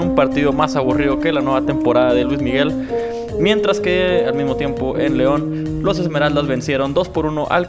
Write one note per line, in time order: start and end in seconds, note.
0.00 0.82 C4
0.83 1.65 D4
1.65 2.06 D#4
2.08 2.47 D4
2.47 2.88 C4
2.89 3.30 A#3
3.30 4.09 G#3
4.09 4.91 A#3
4.93 6.57 D#3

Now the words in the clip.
un partido más aburrido que la nueva temporada de Luis Miguel. Mientras que al mismo tiempo en León, los Esmeraldas vencieron 2 por 1 al